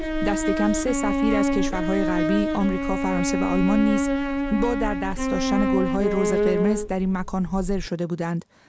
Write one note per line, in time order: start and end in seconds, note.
0.00 0.85 D#4
0.85 1.71 C#4
1.73 2.58 D#4
2.58 5.15 C#4
5.16 5.99 C4
5.99 6.85 G#3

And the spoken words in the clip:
دست کم سه سفیر از کشورهای غربی، آمریکا، فرانسه و آلمان نیز با در دست داشتن گلهای روز قرمز در این مکان حاضر شده بودند.